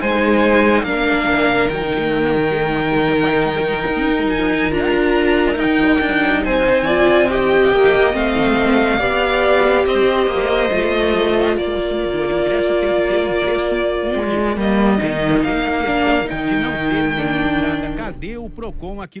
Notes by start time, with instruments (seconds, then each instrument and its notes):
0.00 cello G#3, viola D#4, violin C5 G#5
0.83 cello A#3, viola D4, violin A#4 F5
1.69 cello D#3, viola D#4, violin G5
3.87 cello D#4
4.29 violin G#5
4.70 cello D4, viola F4, violin A#5
5.55 cello D#4, viola D#4, violin G5
6.00 cello D4
6.43 cello C4, violin C5 G#5
6.84 viola F4, violin D5
7.29 viola G4, violin D#5 G5
7.71 cello A#3
8.12 cello A3, viola C4, violin F5
8.97 cello B3, viola G4, violin D5
9.85 cello C4, violin C5 D#5
10.26 cello A#3
10.71 cello A3, viola F4
11.56 cello A#3, violin A#4 D5
14.14 cello G#3
14.56 cello G3, viola A#3, violin D#5
14.98 cello D#3, viola D#4
15.43 cello A#3, violin F5
15.86 viola D4
16.24 viola D#4, violin G5
16.31 cello D#3
17.17 viola D4